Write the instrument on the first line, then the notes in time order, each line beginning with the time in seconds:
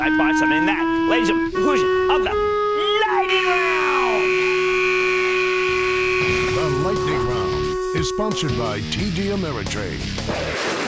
clarinet
0.00 D#4
0.75 E4
1.52 F#4
2.28 G#4
3.06 F#4